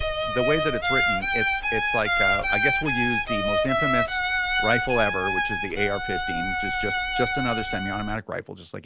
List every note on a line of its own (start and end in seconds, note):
0.00 0.81 D#5
0.81 1.21 F5
1.21 1.61 G5
1.63 2.03 G#5
2.04 2.42 F5
2.42 2.83 G5
2.85 3.26 G#5
3.26 3.67 D#5
3.68 4.07 E5
4.07 4.88 F#5
4.88 5.70 G#5
5.76 8.16 F#5